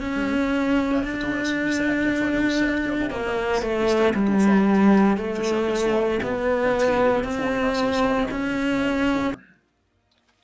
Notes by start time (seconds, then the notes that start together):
0.00 C#4
1.03 D4
3.10 A#3
3.62 A3
4.14 G3
5.17 A3
6.22 B3
7.24 C4
8.30 C#4